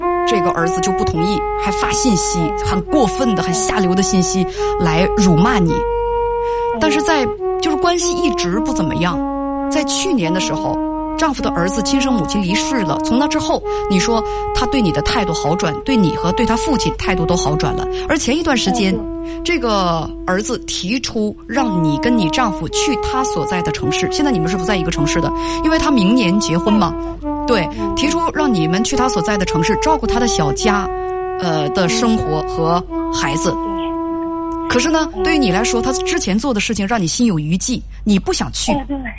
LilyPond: \new Staff \with { instrumentName = "saxophone" } { \time 4/4 \tempo 4 = 53 f'8 fis'8 gis'4. fis'4. | gis'4 ais'4 gis'8 fis'8 f'8 dis'8 | cis'4 dis'4 cis'4 dis'4 | gis'2 a'4 fis'4 |
e'2. dis'4 | gis'4 fis'4 e'2 | d'8 e'8 fis'8 gis'8 a'8 g'8 fis'4~ | fis'4 e'2 fis'4 | }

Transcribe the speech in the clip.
这个儿子就不同意，还发信息，很过分的、很下流的信息来辱骂你。但是在就是关系一直不怎么样，在去年的时候。丈夫的儿子亲生母亲离世了，从那之后，你说他对你的态度好转，对你和对他父亲态度都好转了。而前一段时间，这个儿子提出让你跟你丈夫去他所在的城市，现在你们是不在一个城市的，因为他明年结婚嘛。对，提出让你们去他所在的城市照顾他的小家，呃的生活和孩子。对，可是呢，对于你来说，他之前做的事情让你心有余悸，你不想去。